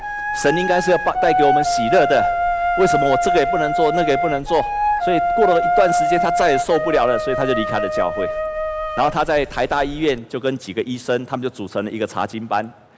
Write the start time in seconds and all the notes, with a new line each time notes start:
0.00 G#5
1.12 F#5
1.63 F5
4.46 G#5
4.99 F5
6.67 D#5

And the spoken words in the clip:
神应该是要带带给我们喜乐的。为什么我这个也不能做，那个也不能做？所以过了一段时间，他再也受不了了，所以他就离开了教会。然后他在台大医院就跟几个医生，他们就组成了一个查经班，